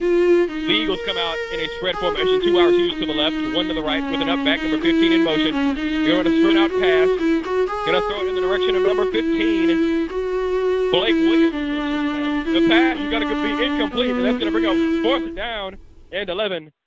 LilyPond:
\new Staff \with { instrumentName = "viola" } { \time 4/4 \tempo 4 = 125 f'4 dis'4 ais'2 | gis'8 fis'8 f'4 dis'2 | cis'4. dis'8 e'4 dis'8 cis'8 | dis'4 e'4 fis'4 e'8 fis'8 |
gis'4 fis'2 e'4~ | e'4 fis'2 e'4 | d'2 e'4 d'4~ | d'4 b4 e'2 | }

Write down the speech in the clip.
the Eagles come out in a spread formation. Two hours Hughes to the left, one to the right, with an up back, number 15 in motion. They're going to run a sprint out pass. Going to throw it in the direction of number 15, Blake Williams. The pass is going to be incomplete, and that's going to bring up fourth down and 11